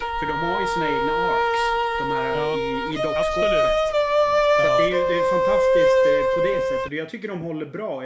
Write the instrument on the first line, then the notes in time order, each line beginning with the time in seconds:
violin
0.00 A#4
2.95 D#5
3.92 D5
4.92 C5